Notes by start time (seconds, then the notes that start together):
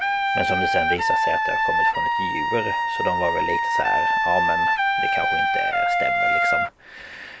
0.00 G5
0.98 A5
1.94 A#5
3.84 A5
4.77 G5
5.72 F5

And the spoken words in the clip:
Men som det sen visar sig att det har kommit från ett djur. Så de var väl lite så här, ja men det kanske inte stämmer liksom.